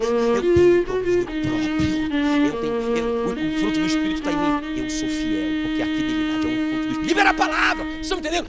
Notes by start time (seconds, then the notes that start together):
0.00 A#3
0.41 F4
0.86 F#4
1.04 F4
1.28 D#4
2.10 D4
2.52 A#3
3.36 D#4
4.22 D4
4.62 D#4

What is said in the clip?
Eu tenho domínio próprio. Eu tenho, eu, o, o, fruto do Espírito está em mim. Eu sou fiel, porque a fidelidade é um fruto do Espírito. Libera a palavra. Vocês estão entendendo?